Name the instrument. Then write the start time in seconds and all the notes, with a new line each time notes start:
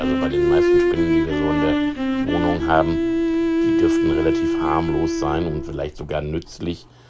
viola
0.00 C4
0.30 F4
0.95 E4
1.29 D4
1.96 C4
2.27 D4
2.58 E4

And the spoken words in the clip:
Also bei den meisten Spinnen, die wir so in der Wohnung haben, die dürften relativ harmlos sein und vielleicht sogar nützlich,